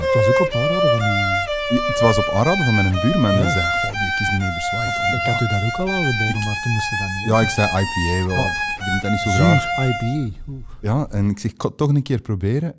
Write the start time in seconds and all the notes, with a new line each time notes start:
0.00 C5
0.51 D5
1.00 F5
1.46 D5
2.42 G5
2.93 D#5
3.42 F5
3.93 G5
4.39 F5
5.86 G5
6.34 G#5
7.33 G5
7.56 G#5
7.77 A#5
8.29 G#5
8.80 F#5
9.03 F5